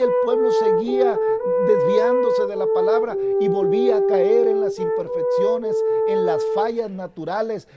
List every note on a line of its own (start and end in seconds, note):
0.00 0.28 B4
0.28 0.84 A4
0.86 1.13 G4
1.13 1.39 A4
1.39 2.51 B4
2.52 3.08 A4
3.10 4.77 G4
4.77 5.05 A4
5.05 5.61 B4
5.61 6.73 A4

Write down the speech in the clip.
el pueblo seguía desviándose de la palabra y volvía a caer en las imperfecciones, en las fallas naturales